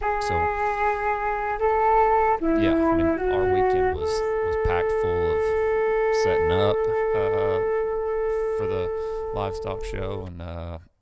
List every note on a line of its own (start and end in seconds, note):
0.01 1.59 G#4
1.59 2.38 A4
2.40 3.16 E4
3.16 3.93 F#4
3.93 10.25 A4